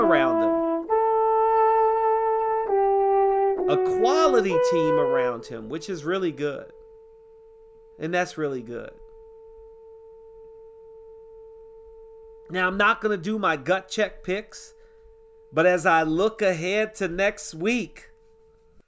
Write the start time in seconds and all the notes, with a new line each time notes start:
0.00 E4
0.88 A4
2.67 G4
3.58 F#4
4.49 B4
5.36 A4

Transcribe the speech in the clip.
around him. A quality team around him, which is really good. And that's really good. Now, I'm not going to do my gut check picks but as I look ahead to next week,